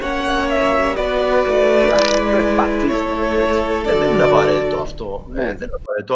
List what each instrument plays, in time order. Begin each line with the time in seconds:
0.00 cello A#3, viola C#4, violin C#5 F#5
0.49 violin E5
0.95 cello B3, viola F#4, violin B4 D5
1.47 cello A3
1.92 cello G#3, viola E4
2.87 cello A3, violin A4 C#5
3.84 cello D3, viola F#4, violin D5